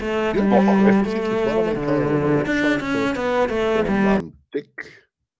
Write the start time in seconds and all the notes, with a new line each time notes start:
0.00 A3
0.35 G3
1.04 A3
1.75 D3
2.45 D4
2.79 C#4
3.15 B3
3.49 A3
3.87 G3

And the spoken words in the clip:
ja, das Boah, ist offensichtlich. Warte mal, ich kann ja mal hochschauen. So, Romantik.